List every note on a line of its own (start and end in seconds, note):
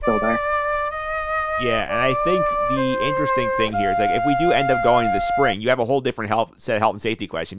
0.02 0.90 D5
0.90 1.82 D#5
1.88 2.76 D5
2.76 3.68 C5
3.72 5.53 F5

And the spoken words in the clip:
still there. Yeah, and I think the interesting thing here is like if we do end up going to the spring, you have a whole different health set health and safety question